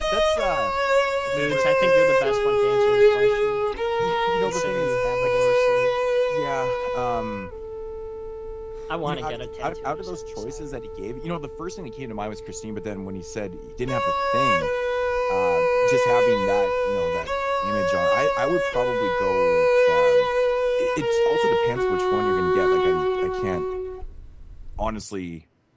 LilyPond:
\new Staff \with { instrumentName = "violin" } { \time 4/4 \tempo 4 = 80 dis''8 cis''4. c''4 gis'4~ | gis'4 ais'4 b'2~ | b'2 a'2~ | a'1~ |
a'2~ a'8 cis''4 b'8~ | b'2. cis''4~ | cis''4 b'2. | ais'4 fis'2. | }